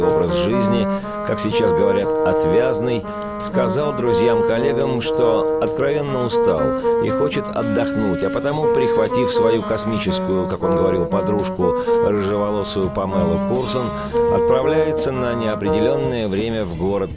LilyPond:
\new Staff \with { instrumentName = "bassoon" } { \time 4/4 \tempo 4 = 119 dis8 f8 g4 gis4 ais4 | dis2 gis4 fis8 gis8 | ais4 ais,4 dis2 | gis8 ais8 c'8 ais8 c'8 gis8 cis'4~ |
cis'4 ais4 b8 ais8 gis4 | fis4 e4 fis4 b8 ais8 | gis2 g4 gis4 | ais4 dis4 gis4 dis4 | }